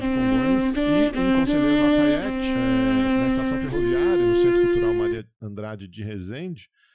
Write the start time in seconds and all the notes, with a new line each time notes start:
0.00 C4
0.75 D4
1.14 C4
1.46 D4
2.21 C4
3.72 F4